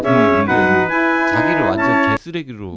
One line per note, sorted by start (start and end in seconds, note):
0.00 0.45 C#4
0.00 0.43 G#4
0.00 0.46 C#5
0.00 0.46 E5
0.46 0.90 D#4
0.46 0.88 F#4
0.46 1.76 B4
0.46 0.88 F#5
0.88 2.17 E4
0.88 1.31 E4
0.88 1.74 G#5
1.31 1.74 D#4
1.76 2.17 C#4
1.76 2.17 C#5
1.76 2.17 A5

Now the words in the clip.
상황인데 음, 음. 자기를 완전 개쓰레기로